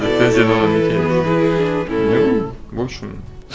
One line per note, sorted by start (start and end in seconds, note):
0.00 0.31 B2
0.00 0.93 E4
0.00 0.96 A4
0.00 0.31 D5
0.31 0.60 A2
0.31 0.63 C#5
0.60 1.84 E3
0.60 1.89 B4
0.95 1.25 B3
0.95 1.09 G#4
1.09 1.24 F#4
1.24 1.56 E4
1.24 1.85 G#4
1.58 1.86 D4
1.86 2.48 A2
1.86 2.48 C#4
1.86 2.50 E4
1.86 2.51 A4